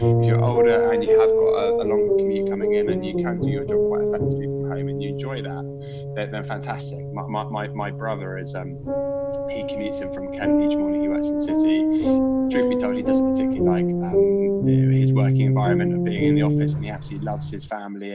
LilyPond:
\new Staff \with { instrumentName = "tuba" } { \time 4/4 \tempo 4 = 115 ais,4 ais4 a4 ais8 gis8 | g4 gis8 fis8 f8 cis8 gis4 | cis1~ | cis1~ |
cis4 cis'2. | d'2 dis'4 c'4 | b4 c'4 f4 g4 | c2 f4 d4 | }